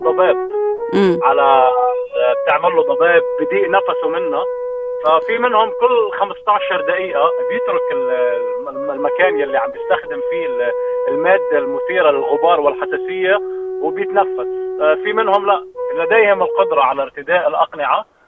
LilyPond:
\new Staff \with { instrumentName = "horn" } { \time 4/4 \tempo 4 = 114 fis'4 gis'8 ais'8 b'2 | cis''4 b'2.~ | b'1~ | b'8 cis''4 b'2~ b'8~ |
b'8 cis''8 b'8 gis'8 cis''8 ais'8 b'4~ | b'2. ais'4 | fis'1~ | fis'2 b'4 ais'4 | }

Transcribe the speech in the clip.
ضباب على بتعمل له ضباب بضيق نفسه منها ففي منهم كل 15 دقيقة بيترك المكان يلي عم بيستخدم فيه المادة المثيرة للغبار والحساسية وبيتنفس. آه، في منهم لا لديهم القدرة على ارتداء الأقنعة